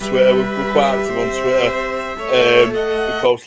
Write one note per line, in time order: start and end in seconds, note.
0.00 1.07 G3
0.00 2.16 G4
0.00 1.07 B4
0.00 2.73 E5
1.07 2.17 C4
1.07 2.17 C5
2.16 3.26 A3
2.16 3.25 A4
2.16 2.73 C#5
2.73 3.26 D#5
2.73 3.26 F#5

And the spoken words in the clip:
Twitter. We're, we're quite active on Twitter. Um, we post